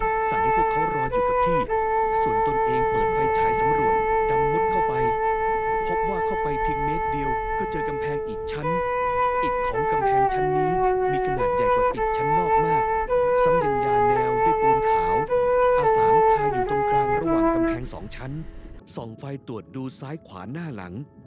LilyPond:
\new Staff \with { instrumentName = "flute" } { \time 4/4 \tempo 4 = 108 a'2 b'4 a'4~ | a'1~ | a'1~ | a'2.~ a'8 b'8~ |
b'4. a'8 g'8 fis'4.~ | fis'8 b'4 a'2 b'8~ | b'8 gis'4 a'2 b'8~ | b'8 a'4 gis'16 fis'16 gis'4 e'4 | }